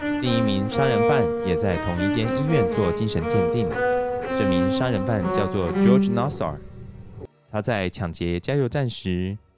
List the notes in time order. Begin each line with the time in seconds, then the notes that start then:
0.00 D4
0.24 C4
0.72 A#3
1.72 D#4
1.97 D4
2.23 C4
2.47 A#3
2.71 G#3
3.21 A#3
3.73 B3
4.24 C4
5.23 F#3
5.73 G3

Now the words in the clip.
另一名杀人犯也在同一间医院做精神鉴定。这名杀人犯叫做 George Nassar，他在抢劫加油站时